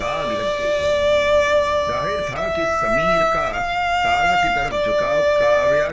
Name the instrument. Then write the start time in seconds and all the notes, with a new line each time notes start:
violin
0.00 D5
2.36 E5
3.52 F5
4.71 D5